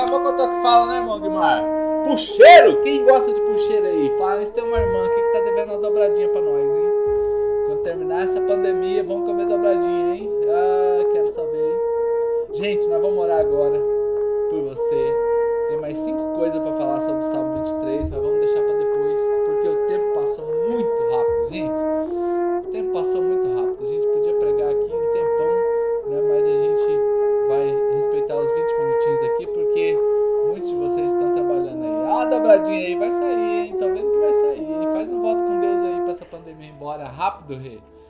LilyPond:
\new Staff \with { instrumentName = "horn" } { \time 4/4 \tempo 4 = 53 f'4 dis'4 gis'2 | ais'4 gis'2 fis'4 | f'4 gis'4 ais'4 gis'4~ | gis'4 ais'4 dis'2 |
gis'2 ais'4 dis'8 f'8 | fis'4 gis'4 ais'4 gis'4~ | gis'4 ais'4 gis'4 f'4 | dis'4 f'8. fis'16 gis'8 dis'8 f'4 | }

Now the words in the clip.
É Mocotó que fala, né, irmão Guimar? Puxeiro? Quem gosta de puxeiro aí? Fala, isso tem uma irmã aqui que tá devendo uma dobradinha pra nós, hein? Quando terminar essa pandemia, vamos comer dobradinha, hein? Ah, quero saber, hein? Gente, nós vamos orar agora por você. Tem mais cinco coisas para falar sobre o Salmo 23, mas vamos deixar para depois, porque o tempo passou muito rápido, gente. O tempo passou muito rápido. A gente podia pregar aqui um tempão, né? Mas a gente vai respeitar os 20 minutinhos aqui, porque Muitos de vocês estão trabalhando aí. Ah, dobradinha aí, vai sair, hein? Tô vendo que vai sair, hein? Faz um voto com Deus aí pra essa pandemia ir embora. Rápido, rei.